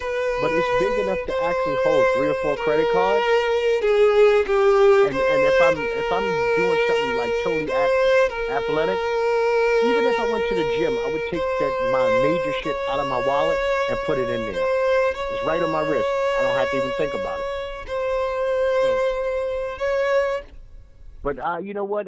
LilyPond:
\new Staff \with { instrumentName = "violin" } { \time 4/4 \tempo 4 = 94 b'2 c''2 | ais'2 gis'4 g'4 | c''4 ais'2. | c''4 ais'2.~ |
ais'4.~ ais'16 c''2 cis''16~ | cis''2~ cis''8. c''4 cis''16~ | cis''1 | c''2. cis''4 | }